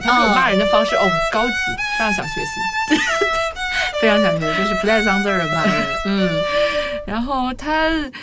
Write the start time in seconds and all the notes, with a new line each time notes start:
0.00 F#5
0.47 D5
0.88 E5
1.34 F#5
1.77 G#5
2.22 A5
3.07 E5
3.55 F#5
3.92 D5
4.41 E5
4.85 F#5
5.27 E5
6.17 D5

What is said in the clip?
他这种骂人的方式哦，高级，非常想学习，非常想学，就是不带脏字儿的骂人。嗯，然后他，